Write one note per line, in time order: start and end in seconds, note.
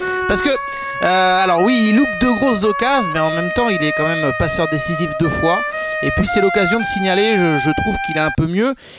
0.00 0.51 F#4
0.53 1.57 C#5
1.57 2.61 D#5
2.62 3.14 C#5
3.14 5.22 D#5
5.22 5.72 D5
5.72 6.24 D#5
6.26 6.78 F5
6.78 8.35 G5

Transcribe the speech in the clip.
Parce que, euh, alors oui, il loupe deux grosses occasions, mais en même temps, il est quand même passeur décisif deux fois. Et puis, c'est l'occasion de signaler, je, je trouve qu'il est un peu mieux.